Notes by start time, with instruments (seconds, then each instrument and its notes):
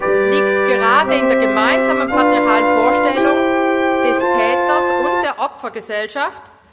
0.00 tuba G3, trombone G4, horn B4, trumpet D5
1.04 tuba C4, horn C5, trumpet E5
2.07 tuba D4, trombone F4, horn B4, trumpet F5
3.13 tuba E4, trombone G4, horn C5, trumpet G5
4.20 trombone F4, tuba F4, trumpet A5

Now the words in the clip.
liegt gerade in der gemeinsamen patriarchalen Vorstellung des Täters und der Opfergesellschaft,